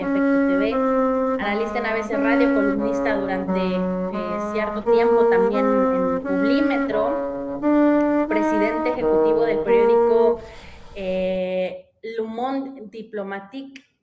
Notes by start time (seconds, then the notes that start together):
0.00 C#4
0.70 C4
1.40 G#3
2.10 C#4
2.76 C#3
3.46 F#3
4.12 G#3
4.85 A#3
5.51 C4
6.23 C#4
6.89 C#3
7.61 D4
8.28 D#4
8.99 D#3
9.66 A#3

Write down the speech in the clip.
Efecto TV, analista en ABC Radio, columnista durante eh, cierto tiempo también en Publímetro, presidente ejecutivo del periódico Lumon Diplomatique,